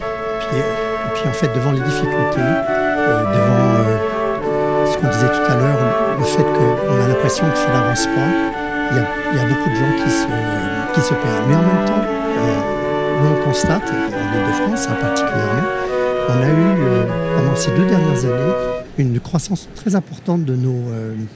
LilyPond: <<
  \new Staff \with { instrumentName = "clarinet" } { \time 4/4 \tempo 4 = 102 e''2. fis''8 a''8 | g''8 fis''4 e''2 d''8~ | d''8 fis''4 e''4 d''4.~ | d''8 g''2 fis''4 a''8~ |
a''4 g''8 fis''2 e''8~ | e''4 d''2~ d''8 fis''8 | g''4 fis''2 dis''4 | e''8 dis''8 cis''2 dis''4 | }
  \new Staff \with { instrumentName = "flute" } { \time 4/4 cis''2.~ cis''8 d''8 | e''4 d''4. cis''4 a'8~ | a'8 d''4 cis''4 a'4 b'8 | c''8 d''4 a'2~ a'8~ |
a'2~ a'8 b'4.~ | b'8 a'2.~ a'8 | b'4 cis''8 d''8 cis''4 b'4~ | b'2 ais'4 b'4 | }
  \new Staff \with { instrumentName = "viola" } { \time 4/4 a'2. fis'4 | e'8 fis'8 a'8 b'8 e'8 a'8 g'8 fis'8~ | fis'8 a'4. g'8 fis'4 g'8~ | g'8 d'4 e'4 d'4.~ |
d'8 e'4 d'2~ d'8~ | d'8 cis'4 fis'2 e'8 | d'4 cis'4 fis'2 | e'8 fis'8 gis'4 fis'2 | }
  \new Staff \with { instrumentName = "cello" } { \time 4/4 a2. d4 | cis'8 d'4 g4 a4 d8~ | d8 d'4 a4 d4 g8 | a8 b4 cis'4 d'4.~ |
d'8 cis'4 d'8 cis'8 b8 a8 g8~ | g8 a4 d4. d'8 cis'8 | b4 ais4 gis8 ais8 b8 ais8 | gis8 fis8 e4 fis4 b,4 | }
>>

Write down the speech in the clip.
Puis, euh, puis en fait, devant les difficultés, devant ce qu'on disait tout à l'heure, le fait qu'on a l'impression que ça n'avance pas, il y, a, il y a beaucoup de gens qui se, qui se perdent. Mais en même temps, nous on constate, en Ile-de-France hein, particulièrement, on a eu pendant ces deux dernières années une croissance très importante de nos, euh,